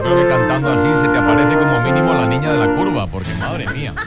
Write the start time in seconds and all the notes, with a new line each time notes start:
0.00 F3 F4 A4 C5
0.34 D#4
0.60 A#2 D4 F4 A#4
1.23 D3
1.51 D#3
1.81 F3 C4 A4
2.41 A#2 D4 A#4